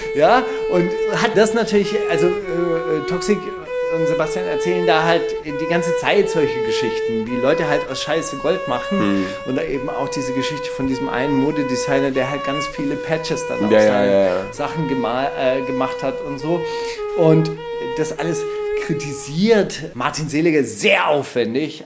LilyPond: \new Staff \with { instrumentName = "violin" } { \time 4/4 \tempo 4 = 99 a'2. gis'4 | fis'2 b'4 a'4~ | a'4 b'4 a'2 | b'4 cis''2. |
b'2 ais'4 b'4 | cis''4 b'2. | ais'4 b'2 ais'4 | gis'4 ais'4 gis'2 | }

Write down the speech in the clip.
Ja, und hat das natürlich, also äh, Toxic und Sebastian erzählen da halt die ganze Zeit solche Geschichten, wie Leute halt aus Scheiße Gold machen. Hm. Und da eben auch diese Geschichte von diesem einen Modedesigner, der halt ganz viele Patches dann auf Ja, seine ja, ja. Sachen äh, gemacht hat und so. Und das alles kritisiert Martin Seliger sehr aufwendig.